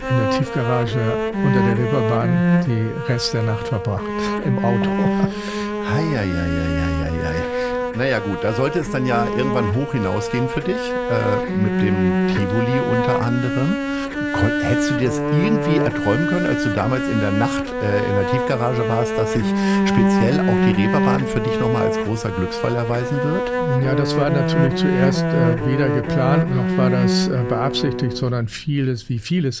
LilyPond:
\new Staff \with { instrumentName = "cello" } { \time 4/4 \tempo 4 = 68 c'8 ais8 a8 g8 a8 f8 ais4~ | ais8 gis8 g4 gis4 cis'4 | b4 ais4 gis4 ais4 | b4 fis4 b4 cis'4 |
d'4 d4 d'4 cis'4 | b4 a4 g4 fis8 g8 | a4 ais4 b4 d8 e8 | fis8 e8 d8 e8 fis4 b,4 | }